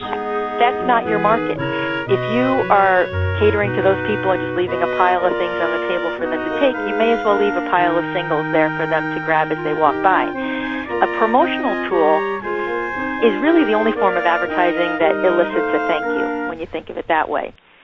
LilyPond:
<<
  \new Staff \with { instrumentName = "clarinet" } { \time 4/4 \tempo 4 = 116 gis'2 b'4 cis''4 | dis''4 cis''2 b'4~ | b'4 dis''4 d''2 | dis''4 f''2 g''4~ |
g''1~ | g''8 gis''8 ais''4 g''8 gis''8 ais''4 | gis''2 g''4 f''4 | g''8 f''8 dis''4 f''2 | }
  \new Staff \with { instrumentName = "trumpet" } { \time 4/4 dis'2 gis'4 ais'4 | b'2 ais'4 fis'4~ | fis'4 b'4 ais'2 | fis'4 b'4 ais'2~ |
ais'1 | c''4 d''4 dis''4 cis''4 | c''2 ais'8 c''8 d''4 | dis''4 ais'4 c''4 ais'4 | }
  \new Staff \with { instrumentName = "clarinet" } { \time 4/4 b2. e'4 | fis'2~ fis'8 e'8 dis'4~ | dis'4 fis'4 f'2 | dis'2 d'4 dis'4~ |
dis'2~ dis'8 f'8 g'8 f'8 | dis'4 f'4 dis'8 f'8 g'4 | f'4 dis'8 f'8 g'8 gis'8 ais'4~ | ais'4 dis'2 d'4 | }
  \new Staff \with { instrumentName = "tuba" } { \time 4/4 gis4. fis8 e8 dis8 cis4 | b,4 fis4 fis,4 b,4~ | b,4 b4 ais2 | b8 ais8 gis4 ais4 dis4~ |
dis2. dis'8 d'8 | c'4 ais4 c'4 g4 | gis8 ais8 c'8 d'8 dis'4 ais4 | dis'4 g4 a4 ais4 | }
>>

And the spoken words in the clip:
And that's not your market. If you are catering to those people and just leaving a pile of things on the table for them to take, you may as well leave a pile of singles there for them to grab as they walk by. A promotional tool is really the only form of advertising that elicits a thank you when you think of it that way.